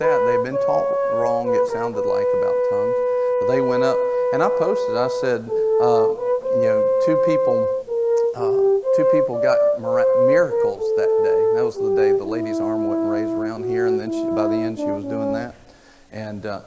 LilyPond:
\new Staff \with { instrumentName = "horn" } { \time 4/4 \tempo 4 = 124 b'4 cis''2 b'8 ais'8 | b'1~ | b'2.~ b'16 a'8.~ | a'8. b'8 c''2~ c''8.~ |
c''16 ais'4 g'4 c''4 d''8.~ | d''16 c''4. ais'8 a'4.~ a'16~ | a'16 g'4 e'2~ e'8. | fis'4 e'4. d'8 cis'4 | }